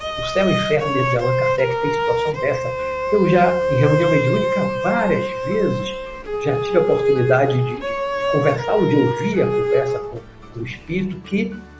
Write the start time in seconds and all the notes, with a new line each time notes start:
0.00 D#5
0.79 C#5
1.19 C5
1.58 A#4
2.34 C5
6.26 G#4
7.80 C#5
8.57 A#4
9.35 G#4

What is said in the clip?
o Céu e o Inferno de Allan Kardec tem situação dessa. Eu já, em reunião mediúnica, várias vezes, já tive a oportunidade de, de, de conversar ou de ouvir a conversa com, com o espírito que